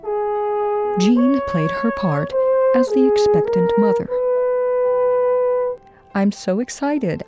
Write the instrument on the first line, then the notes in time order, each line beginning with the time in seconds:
horn
0.03 G#4
1.15 C#5
2.31 C5
2.87 G#4
3.44 A#4
4.08 B4